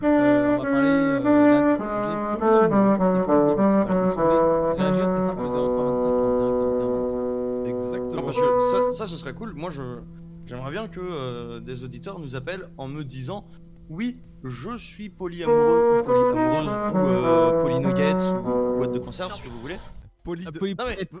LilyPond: \new Staff \with { instrumentName = "bassoon" } { \time 4/4 \tempo 4 = 101 d'4 cis'4 d'4 gis4 | a8 g8 fis8 d8 g8 fis8 e4 | fis4 b,2.~ | b,2 b4 e4~ |
e1~ | e1~ | e2 ais4 b8 dis'8 | gis8 fis8 e4 fis4 b,4 | }